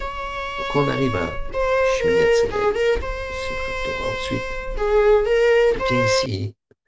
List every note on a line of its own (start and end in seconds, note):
0.00 1.50 C#5
1.53 2.00 C5
2.00 2.50 A#4
2.50 2.75 G#4
2.75 3.00 A#4
3.01 4.76 C5
4.76 5.25 G#4
5.25 5.75 A#4
5.79 6.26 C5